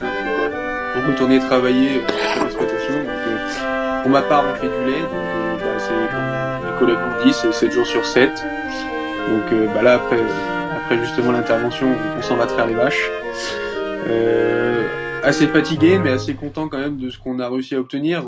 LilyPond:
<<
  \new Staff \with { instrumentName = "clarinet" } { \time 4/4 \tempo 4 = 118 g''4 fis''4 e''4 d''4 | e''4 c''4 d''4 e''4 | d''4 c''4 d''2 | e''4 a'4 d''4 ais''4 |
g''2 f''2~ | f''4 g''4 f''4 dis''4~ | dis''4 f''8 dis''8 cis''4 dis''8 cis''8 | c''4 ais'2 gis'4 | }
  \new Staff \with { instrumentName = "oboe" } { \time 4/4 b'8 c''8 d''4. c''8 b'4~ | b'4 a'4 g'2~ | g'8 f'8 e'4 a'4 g'4~ | g'4 f'2 ais'4~ |
ais'4 c''2 ais'4~ | ais'2~ ais'8 gis'8 g'4 | gis'8 ais'8 c''4 ais'2 | gis'2 g'4 dis'4 | }
  \new Staff \with { instrumentName = "cello" } { \time 4/4 d'4. g'2~ g'8 | e'2 d'4 c'4 | b4 c'2 b4 | c'2 ais4 f'8 d'8 |
dis'2. d'8 c'8 | d'4 dis'4. d'8 dis'4 | c'4 f'2 dis'4~ | dis'4 f'4 dis'8 cis'8 c'4 | }
  \new Staff \with { instrumentName = "tuba" } { \time 4/4 g8 a8 b4 c'4 g4 | gis4 a4 b4 c'4 | g4 a8 g8 f4 g4 | c4 f4 ais4 d'8 ais8 |
dis'8 d'8 c'8 ais8 gis8 f8 ais8 gis8 | g8 f8 dis4 ais4 dis4 | gis8 g8 a4 ais8 gis8 g4 | gis4 cis4 dis4 gis,4 | }
>>